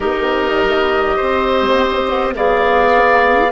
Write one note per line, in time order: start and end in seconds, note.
0.00 1.18 D#4
0.00 2.35 G4
0.00 1.16 A#4
0.00 2.34 D#5
1.16 2.36 C4
1.16 2.34 C5
2.36 3.51 B3
2.36 3.51 G#4
2.36 3.51 D5
2.36 3.51 F5